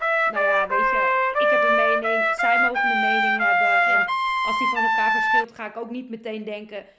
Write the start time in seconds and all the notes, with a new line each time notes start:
0.00 E5
0.34 D5
0.69 C5
1.34 D5
2.03 E5
2.38 F5
2.74 G5
3.39 F5
4.08 C6
4.75 A5